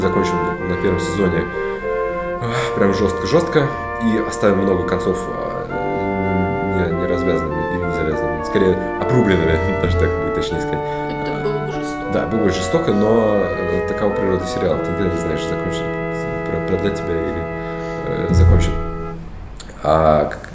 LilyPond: <<
  \new Staff \with { instrumentName = "trumpet" } { \time 4/4 \tempo 4 = 100 c''1 | d''1~ | d''4. f''2 e''8~ | e''8 a''8 f''8 d''8 cis''8 d''8 e''4~ |
e''4. fis''2~ fis''8~ | fis''8 e''4 dis''2~ dis''8~ | dis''8 e''2.~ e''8~ | e''1 | }
  \new Staff \with { instrumentName = "horn" } { \time 4/4 a'4 ais'4 a'8 ais'8 c''4 | ais'1~ | ais'4. g'2~ g'8~ | g'8 a'4 f'8 e'8 f'4 ais'8~ |
ais'8 a'2.~ a'8 | b'8 cis''4 b'2~ b'8~ | b'1~ | b'1 | }
  \new Staff \with { instrumentName = "trombone" } { \time 4/4 f'4 g'2 f'4~ | f'1~ | f'4. d'2 c'8~ | c'4. d'2~ d'8~ |
d'8 cis'4 d'4. e'8 fis'8~ | fis'2~ fis'8 gis'4 a'8 | fis'8 gis'2.~ gis'8~ | gis'1 | }
  \new Staff \with { instrumentName = "tuba" } { \time 4/4 f4. e8 f8 g8 a8 f8 | ais1~ | ais4. b2 c'8~ | c'8 f4 ais4. a8 g8~ |
g8 a4 d2 d'8~ | d'8 ais4 b4 gis4 b8~ | b8 e2.~ e8~ | e1 | }
>>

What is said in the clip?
закончим на первом сезоне прям жестко-жестко и оставим много концов э, не, не развязанными или не завязанными, скорее обрубленными, даже так будет точнее сказать. Это было бы жестоко. Да, было бы жестоко, но э, такова природа сериала. Ты никогда не знаешь, закончит, продлять тебя или э, закончит. А